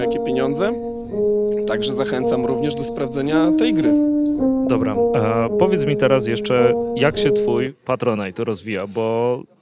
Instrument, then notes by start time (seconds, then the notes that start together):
tuba
0.00 A#3
1.11 G#3
2.20 A#3
3.28 D#4
3.82 D4
4.38 C4
4.93 A#3
5.47 G#3
6.57 A#3
7.15 G#3